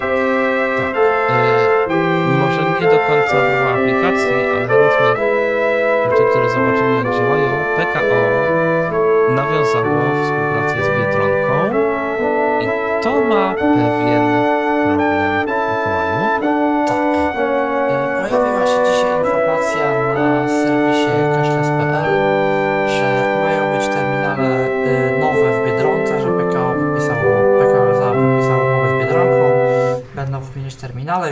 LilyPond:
<<
  \new Staff \with { instrumentName = "trumpet" } { \time 4/4 \tempo 4 = 64 e''4 f''4 g''4 f''4 | e''4 d''8 e''4 c''4 d''8~ | d''4. cis''4 d''4.~ | d''8 e''2 fis''4. |
g''8 a''4 fis''2 d''8~ | d''8 e''4 fis''2 g''8~ | g''2 e''2 | d''2 e''2 | }
  \new Staff \with { instrumentName = "horn" } { \time 4/4 c''2.~ c''8 d''8~ | d''4 c''8 b'4. a'8 gis'8 | a'8 b'4 a'2 b'8~ | b'8 a'2.~ a'8~ |
a'2 b'8 cis''4 b'8~ | b'4 a'2~ a'8 b'8~ | b'2 g'4 a'4~ | a'4 g'2. | }
  \new Staff \with { instrumentName = "trombone" } { \time 4/4 g'4 a'4 g'4 a'8 g'8~ | g'4 a'8 e'2 f'8~ | f'8 e'2 fis'4 g'8~ | g'8 cis'8 d'8 e'8 cis'8 d'4.~ |
d'8 e'4 d'4 cis'4 fis'8~ | fis'8 e'4 d'2~ d'8~ | d'2 c'2~ | c'4 b4 c'4 b4 | }
  \new Staff \with { instrumentName = "tuba" } { \time 4/4 c'4 a4 e4 a8 b8 | c'8 b8 a8 gis4 a8 c'8 b8 | a8 gis8 e8 a4 d4 g8~ | g8 a8 b8 cis'8 a8 d'4.~ |
d'8 cis'4 d'4 ais4 b8~ | b8 cis'4 d'4 d4 g8~ | g2 c'8 b8 a8 g8 | f8 d8 g4 c2 | }
>>